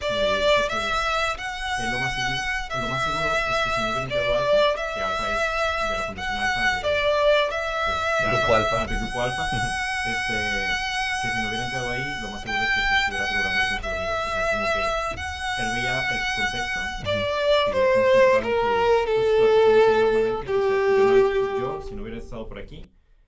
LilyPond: \new Staff \with { instrumentName = "violin" } { \time 4/4 \tempo 4 = 88 d''4 e''4 fis''2 | e''2 d''4 e''4~ | e''4 fis''4 d''4 e''4~ | e''4 fis''2.~ |
fis''2~ fis''16 g''4 fis''8.~ | fis''16 e''2 fis''4.~ fis''16~ | fis''4 d''4 c''4 ais'4 | a'2 g'2 | }